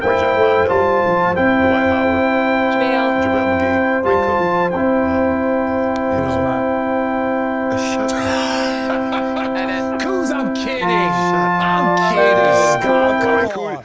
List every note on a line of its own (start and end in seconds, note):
0.00 0.35 A#3
0.00 0.67 E4
0.00 11.81 C5
0.00 0.67 G5
0.35 0.69 A3
0.67 1.03 G3
0.67 1.35 F4
0.67 1.35 A5
1.06 1.37 F3
1.35 4.04 C4
1.35 4.04 E4
1.35 4.05 G5
4.04 4.37 G3
4.04 4.71 F4
4.04 4.70 A5
4.39 4.72 F3
4.70 10.79 C4
4.70 10.81 E4
4.70 10.77 G5
10.79 12.14 F3
10.79 12.80 F4
10.79 12.15 A5
11.83 12.00 D5
12.01 12.14 E5
12.14 12.81 A#3
12.14 12.82 D5
12.14 13.48 G5
12.80 13.48 C4
12.80 13.47 E4
12.80 13.18 C5
13.19 13.48 A#4